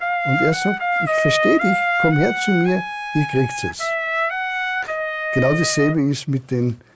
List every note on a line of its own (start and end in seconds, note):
0.00 0.52 F5
0.52 0.79 F#5
0.79 1.06 F5
1.06 1.59 D#5
1.59 2.12 F5
2.12 2.65 F#5
2.65 3.73 G#5
3.79 4.30 E5
4.30 4.84 F#5
4.87 5.95 D#5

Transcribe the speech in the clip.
und er sagt, ich verstehe dich, komm her zu mir, ihr kriegt es. Genau dasselbe ist mit den,